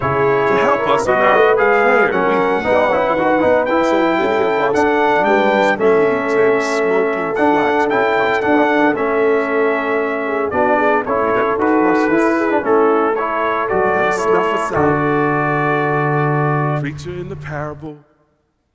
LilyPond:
<<
  \new Staff \with { instrumentName = "trumpet" } { \time 4/4 \tempo 4 = 114 cis''2 dis''4 f''4 | fis''2. g''4~ | g''4 fis''4 g''4 e''4~ | e''2 fis''4 g''4 |
fis''4 e''2. | d''4 cis''4 b'2 | a'4 cis''4 d''4 cis''4 | d''1 | }
  \new Staff \with { instrumentName = "horn" } { \time 4/4 gis'4. ais'8 b'2 | ais'4 b'2. | a'2 b'4 a'4~ | a'1~ |
a'2.~ a'8 gis'8 | fis'8 gis'8 a'2~ a'8 gis'8 | e'4 a'2.~ | a'1 | }
  \new Staff \with { instrumentName = "trombone" } { \time 4/4 e'2 fis'4 gis'4 | cis'4 dis'8 e'8 fis'8 dis'8 e'4~ | e'4 d'2 cis'4~ | cis'2 d'4 e'4 |
d'4 cis'2. | d'4 e'4 fis'4 e'8. d'16 | cis'4 e'4 fis'4 e'4 | fis'1 | }
  \new Staff \with { instrumentName = "tuba" } { \time 4/4 cis4 cis'4 b8 a8 gis4 | fis4 b8 cis'8 dis'8 b8 e'4 | cis'4 d'4 g4 a4~ | a2 d'4 cis'4 |
d'4 a2. | b4 cis'4 dis'4 e'4 | a2 fis4 a4 | d1 | }
>>